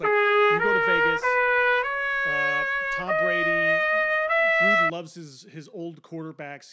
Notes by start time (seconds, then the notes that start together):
0.03 G#4
0.59 A#4
1.22 B4
1.83 C#5
3.07 D#5
4.29 E5